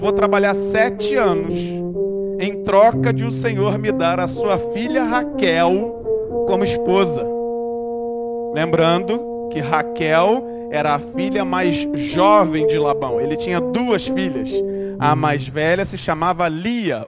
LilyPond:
\new Staff \with { instrumentName = "tuba" } { \time 4/4 \tempo 4 = 124 g2 gis8 g8 f4 | g2 c2 | c'4 ais4 dis'8 d'8 c'4 | ais8 a8 ais2.~ |
ais1~ | ais2. c'4 | d'4 dis'4 a4 ais4 | b4 c'4 g4 c4 | }